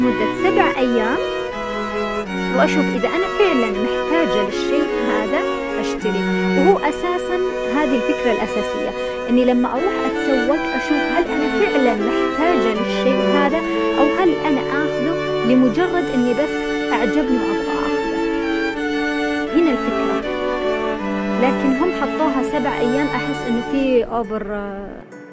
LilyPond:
<<
  \new Staff \with { instrumentName = "violin" } { \time 4/4 \tempo 4 = 80 b'8 cis''8 dis''4 e''4 fis''4 | e''4 dis''4 cis''2 | fis''4 dis''2.~ | dis''4 e''8 fis''8 g''4 fis''4 |
e''4 d''4 cis''4 d''4~ | d''4 fis''2 a''4~ | a''8 g''8 fis''4 e''4 d''4 | e''2 fis''2 | }
  \new Staff \with { instrumentName = "violin" } { \time 4/4 fis'4 b'2 ais'4 | cis''4 b'4 gis'4 fis'8 gis'8 | ais'4 b'2.~ | b'4 a'4 b'4 a'4 |
g'8 a'8 b'4 a'2 | fis'4 a'2.~ | a'2~ a'8 g'8 fis'4 | b'4 a'2. | }
  \new Staff \with { instrumentName = "viola" } { \time 4/4 dis'8 e'8 fis'4 gis'4 cis'4 | fis'2 f'8 dis'8 cis'4 | fis'1~ | fis'4 e'4. d'8 c'8 d'8 |
e'8 fis'8 g'8 fis'8 e'4 fis'4~ | fis'4 d'2 e'8 d'8 | e'4 d'4 cis'4 d'4~ | d'4 cis'4 d'2 | }
  \new Staff \with { instrumentName = "cello" } { \time 4/4 b,4 b8 ais8 gis4 fis4 | ais4 b4 cis'8 b8 ais4 | fis4 b2.~ | b4 c'8 d'8 e'4 a8 b8 |
c'4 g4 a4 d4~ | d2 d'4 cis'4~ | cis'4 d'4 a4 b8 a8 | g4 a4 d2 | }
>>